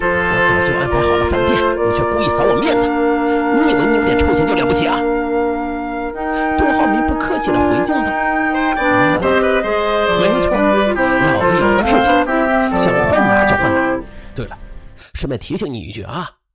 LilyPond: <<
  \new Staff \with { instrumentName = "flute" } { \time 4/4 \tempo 4 = 137 c''2 d''4 c''4 | d''2 f''2~ | f''1~ | f''2 g''2~ |
g''16 gis''4.~ gis''16 g''2~ | g''4 dis''2 d''4~ | d''4 c''2 f''4 | e''4 d''2 c''4 | }
  \new Staff \with { instrumentName = "oboe" } { \time 4/4 a'2 ais'4 c''4 | ais'1~ | ais'1~ | ais'1~ |
ais'2.~ ais'8 c''8 | d''4 c''8 b'8 c''2 | b'4 g'4 a'8 ais'8 c''4 | g'4 a'4 g'2 | }
  \new Staff \with { instrumentName = "clarinet" } { \time 4/4 f'1~ | f'2 d'2~ | d'1~ | d'2 dis'2~ |
dis'4 f'4 dis'2 | d'4 g'4 gis'4. f'8 | d'8 g'16 f'16 e'4 f'4 c'8 d'8 | e'8 c'4 b16 a16 b4 e'4 | }
  \new Staff \with { instrumentName = "bassoon" } { \time 4/4 f2 ais4 a4 | ais1~ | ais1~ | ais2 dis'2~ |
dis'4 d'4 dis'2 | b4 c'4 gis4 f4 | g4 c4 f8 g8 a8 b8 | c'4 f4 g4 c4 | }
>>